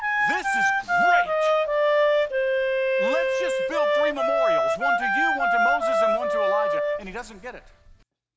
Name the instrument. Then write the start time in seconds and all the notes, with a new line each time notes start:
clarinet
0.00 G#5
0.42 G5
0.87 F5
1.25 D#5
1.66 D5
2.30 C5
3.72 D5
4.16 E5
4.79 F5
4.99 G5
5.38 F5
5.79 E5
6.19 D5